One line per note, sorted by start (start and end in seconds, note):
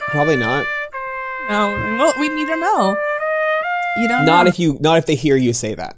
0.00 0.90 D5
0.92 2.74 C5
2.75 3.19 D5
3.19 3.62 D#5
3.62 4.52 F5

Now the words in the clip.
Probably not. No, well, we need to know. You don't. Not know. if you, not if they hear you say that.